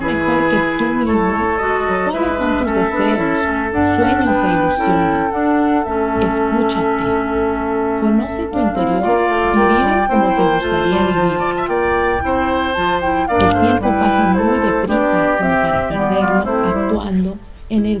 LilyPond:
<<
  \new Staff \with { instrumentName = "flute" } { \time 4/4 \tempo 4 = 113 b'2 cis''4 dis''4 | e''2. fis''4 | g''2 fis''4 e''4~ | e''1 |
f''2 g''2 | a''2 g''2 | a''8 g''8 f''4 g''4 c''4 | d''4 e''4 d''4 c''4 | }
  \new Staff \with { instrumentName = "oboe" } { \time 4/4 gis'2 a'2 | b'4 a'2. | b'4 a'2.~ | a'1~ |
a'4 d''2 c''4~ | c''4. d''16 e''16 d''4 c''4~ | c''4 d''8 c''8 b'4 a'4 | g'2~ g'8 f'8 e'4 | }
  \new Staff \with { instrumentName = "clarinet" } { \time 4/4 e'2. fis'4 | e'8 d'8 cis'8 d'8 e'8 cis'8 d'4~ | d'4 e'4 d'4 cis'4~ | cis'1 |
d'8 e'8 f'2 e'4 | f'2. e'4 | f'8 e'8 d'4 e'2 | d'4 c'4 b4 c'8 e'8 | }
  \new Staff \with { instrumentName = "bassoon" } { \time 4/4 e2 a4 gis8 fis8 | gis4 a8 b8 cis'8 a8 d'8 cis'8 | b4 cis'4 d'4 a4~ | a1 |
d'8 c'8 ais8 a8 ais8 g8 c'8 ais8 | a8 g8 f4 ais4 c'4 | f4 ais8 a8 g4 a4 | b4 c'4 g4 a8 g8 | }
>>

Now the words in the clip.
mejor que tú mismo cuáles son tus deseos, sueños e ilusiones? Escúchate, conoce tu interior y vive como te gustaría vivir. El tiempo pasa muy deprisa como para perderlo actuando en el